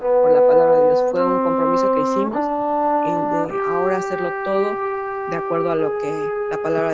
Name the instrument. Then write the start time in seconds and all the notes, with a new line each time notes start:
trombone
0.00 B3
1.15 C4
2.33 D4
3.49 G4
5.78 G#4